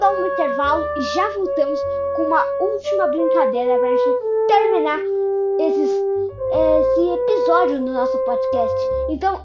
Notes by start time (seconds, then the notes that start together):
0.00 C#5
0.68 D5
1.42 C#5
2.84 D5
3.18 C5
3.53 B4
4.20 A4
4.92 G4
6.37 C5
7.05 B4
7.77 C5